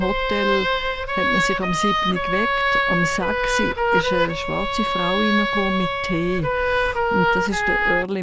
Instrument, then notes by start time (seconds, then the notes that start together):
oboe
0.00 C5
1.07 C#5
1.61 D#5
2.14 C#5
3.20 B4
3.76 A#4
4.02 B4
4.28 C#5
6.42 B4
6.94 A#4
7.51 G#4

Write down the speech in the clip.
Hotel hat man sich am 7. geweckt, am 6. ist eine schwarze Frau reingekommen mit Tee. Und das ist der Early